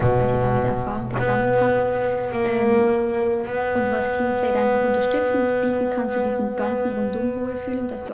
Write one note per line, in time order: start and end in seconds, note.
0.00 1.15 B2
1.19 2.32 B3
2.32 3.46 A#3
3.46 8.08 B3